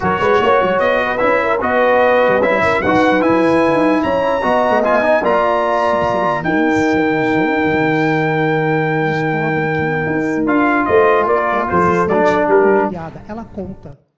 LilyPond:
<<
  \new Staff \with { instrumentName = "trumpet" } { \time 4/4 \tempo 4 = 149 cis''2 dis''4 e''4 | dis''2 e''4 fis''4 | gis''2 ais''2 | gis''4 ais''2. |
g''1~ | g''1~ | g''2 f''4 dis''4 | d''4 c''4 d''4 ais'4 | }
  \new Staff \with { instrumentName = "horn" } { \time 4/4 ais'8 b'8 cis''4. b'4 ais'8 | b'2~ b'8 ais'8 b'4~ | b'2 cis''4 dis''4~ | dis''4 d''2. |
ais'1~ | ais'1~ | ais'2. c''4 | ais'4 a'2 g'4 | }
  \new Staff \with { instrumentName = "trombone" } { \time 4/4 fis'2. e'4 | fis'2 e'4 fis'4 | e'2. fis'4 | f'8 dis'8 f'2. |
dis'1~ | dis'1~ | dis'2 f'2~ | f'2 d'2 | }
  \new Staff \with { instrumentName = "tuba" } { \time 4/4 fis8 gis8 ais8 fis8 b4 cis'4 | b2 cis'4 dis'4 | e'4~ e'16 dis'8. cis'4 b4~ | b4 ais2. |
dis'2. dis4~ | dis1~ | dis4 dis'4 d'4 a4 | ais4 f4 fis4 g4 | }
>>